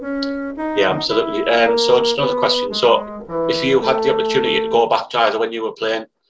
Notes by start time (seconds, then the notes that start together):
0.00 C#4
0.56 D#4
1.07 E4
1.64 A#3
2.17 B3
2.69 G#3
3.28 E3
3.80 A3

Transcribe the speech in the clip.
Yeah, absolutely. Um, so just another question. So if you had the opportunity to go back to either when you were playing